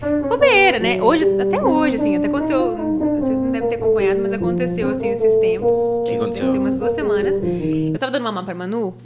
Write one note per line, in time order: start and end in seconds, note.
0.02 0.21 D4
0.21 0.39 C#4
0.39 0.79 B3
0.80 1.19 F#3
1.19 1.59 G3
1.62 1.98 C4
1.98 2.38 D4
2.39 2.58 D#4
2.58 2.77 F4
2.77 2.97 D#4
3.00 3.20 D4
3.20 3.60 C4
3.60 3.80 A#3
3.80 3.99 A3
3.99 4.39 G3
4.40 4.80 F3
4.81 5.00 C4
5.00 5.19 A#3
5.19 5.59 A3
5.61 6.40 A#3
6.40 6.80 C4
6.81 7.00 A#3
7.00 7.20 G#3
7.20 7.40 G3
7.42 7.59 F3
7.59 7.97 D#3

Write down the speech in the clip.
Bobeira, né? Hoje, até hoje, assim, até aconteceu. Vocês não devem ter acompanhado, mas aconteceu, assim, esses tempos. que aconteceu? Ter umas duas semanas. Eu tava dando mamar pra Manu.